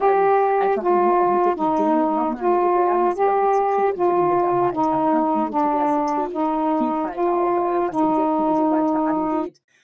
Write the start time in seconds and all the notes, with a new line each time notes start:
0.00 G4
0.80 F4
1.55 D#4
2.39 F4
3.14 G4
3.94 F4
4.72 D#4
5.49 D4
6.31 D#4
7.12 F4
7.89 D#4